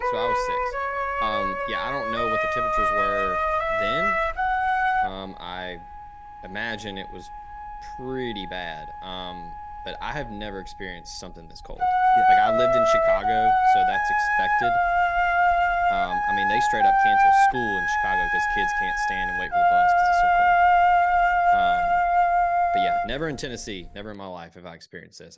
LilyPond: \new Staff \with { instrumentName = "flute" } { \time 4/4 \tempo 4 = 83 b'4 cis''2 dis''4~ | dis''4 e''4 fis''4 gis''4~ | gis''1~ | gis''1~ |
gis''16 fis''4 e''4 fis''4 gis''8.~ | gis''16 f''2 gis''4 g''8.~ | g''16 gis''2~ gis''8. f''4~ | f''1 | }